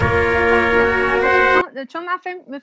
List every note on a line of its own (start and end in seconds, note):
0.00 1.61 A#3
0.00 0.81 F4
0.00 1.22 A#4
0.00 1.22 C#5
0.81 1.61 F#4
1.22 1.61 C5
1.22 1.61 F#5